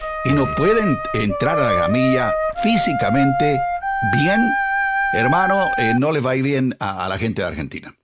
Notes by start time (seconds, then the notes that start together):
0.00 D#5
1.28 D5
1.89 D#5
2.54 F5
3.80 G5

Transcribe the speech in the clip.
y no pueden entrar a la gamilla físicamente bien, hermano, no le va a ir bien a, la gente de Argentina.